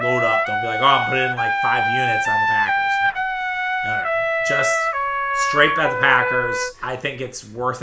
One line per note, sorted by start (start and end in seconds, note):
0.00 0.45 E5
0.45 1.34 F#5
1.36 2.25 G5
2.25 2.67 A5
2.67 3.11 G5
3.15 4.04 F#5
4.04 4.93 E5
4.93 5.82 C#5
5.83 6.73 B4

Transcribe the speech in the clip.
load up. Don't be like, oh, I'm putting in like five units on the Packers. No. No, no, no. Just straight bet the Packers. I think it's worth